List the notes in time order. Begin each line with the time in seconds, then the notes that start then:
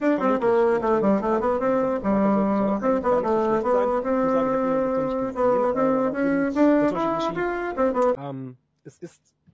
0.01 D4
0.19 C4
0.40 A#3
0.81 A3
1.01 G3
1.21 A3
1.40 B3
1.59 C4
2.03 G3
2.80 C4
3.03 B3
3.22 A3
3.62 B3
4.02 C4
5.34 B3
5.74 C4
6.12 C#4
6.54 D4
6.93 E4
7.34 F4
7.76 C4
7.93 B3